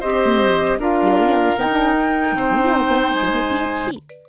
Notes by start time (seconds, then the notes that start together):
0.00 C4 G4 C5 D#5
0.78 D4 F4 A#4 F5
1.58 D#4 G5
2.35 C4 C5
3.13 G#3 G#5